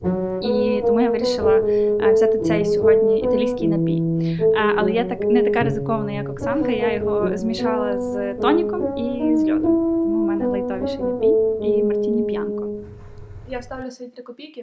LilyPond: \new Staff \with { instrumentName = "tuba" } { \time 4/4 \tempo 4 = 150 fis4 b4 ais4 b8 a8 | gis4 a4 e8 gis8 a4 | b4 e2 a8 gis8 | fis4 gis4 cis2 |
cis'8 b8 ais8 gis8 fis4 b4~ | b4 gis4 cis'4 dis'4 | e'2 b4 cis'8 b8 | a4 gis2. | }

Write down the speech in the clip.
І тому я вирішила е, взяти цей сьогодні італійський напій. Е, але я так не така ризикована, як Оксанка. Я його змішала з тоніком і з льодом. Тому в мене лайтовіший напій і Мартіні Б'янко. Я вставлю свої три копійки.